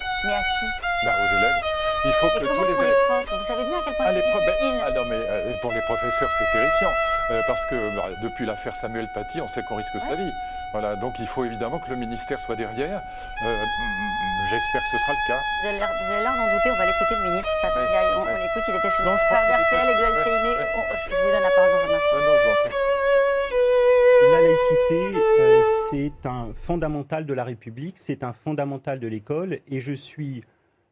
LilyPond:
\new Staff \with { instrumentName = "violin" } { \time 4/4 \tempo 4 = 74 fis''4 f''4 dis''4 cis''4 | dis''2. e''4~ | e''2 fis''2~ | fis''1~ |
fis''8 gis''2. e''8~ | e''4. dis''4 e''4.~ | e''2 cis''4 d''4 | cis''4 b'2 a'4 | }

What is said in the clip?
Mais à qui? Bah, aux élèves. Il faut que tous les élèves. profs? Vous savez bien à quel point ah, c'est ben, difficile. ah non, mais euh, pour les professeurs, c'est terrifiant parce que bah, depuis l'affaire Samuel Paty, on sait qu'on risque sa vie. Voilà, donc il faut évidemment que le ministère soit derrière. J'espère que ce sera le cas. Vous avez l'air d'en douter. On va l'écouter, le ministre Papayaï. on, l'écoute. Il était chez nous, d'RTL et de LCI. Mais je vous donne la parole dans un instant. Non, non, je vous en prie. La laïcité, c'est un fondamental de la République, c'est un fondamental de l'école, et je suis euh,